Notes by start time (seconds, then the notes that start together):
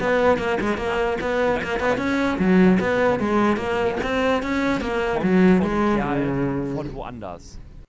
0.00 B3
0.38 A#3
0.60 G#3
0.77 A#3
1.21 B3
1.63 A#3
1.79 B3
1.97 C#4
2.38 F#3
2.80 B3
3.19 G#3
3.56 A#3
4.03 C4
4.42 C#4
4.80 A#3
5.23 F#3
5.62 G#3
6.03 C#3